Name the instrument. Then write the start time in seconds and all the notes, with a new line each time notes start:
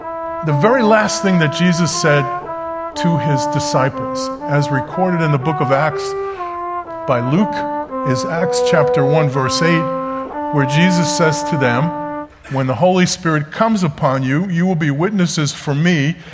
trombone
0.00 E4
0.47 D4
0.99 E4
1.92 F4
2.45 E4
2.93 D4
3.91 C4
4.38 D4
4.90 E4
5.41 F#4
5.90 G4
6.36 F4
6.85 E4
7.38 D4
7.88 C4
8.34 B3
9.30 C4
10.32 D4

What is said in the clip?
the very last thing that Jesus said to his disciples, as recorded in the book of Acts by Luke, is Acts chapter 1, verse 8, where Jesus says to them, When the Holy Spirit comes upon you, you will be witnesses for me.